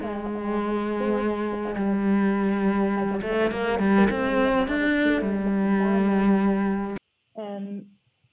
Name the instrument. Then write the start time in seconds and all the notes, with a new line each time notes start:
cello
0.00 G#3
1.75 G3
3.22 A3
3.51 A#3
3.79 G3
4.10 C4
4.67 D4
5.21 G3